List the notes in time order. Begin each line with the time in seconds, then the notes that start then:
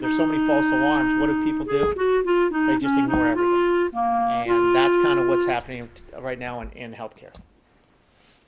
0.00 D#4
1.66 G#4
1.96 F#4
2.24 F4
2.50 D#4
2.80 C#4
3.07 D#4
3.34 F4
3.92 A#3
4.45 F4